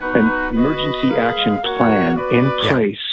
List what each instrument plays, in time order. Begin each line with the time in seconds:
0.00 bassoon B2, clarinet D#4, oboe F#4, flute B4
0.52 bassoon B3, clarinet F#4, oboe B4, flute D#5
1.07 bassoon A#3, clarinet G#4, flute F5
1.37 bassoon G#3
1.62 bassoon A#3, clarinet F#4, oboe C#5, flute F#5
2.16 bassoon B3, oboe B4, flute D5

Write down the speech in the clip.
an emergency action plan in place yeah.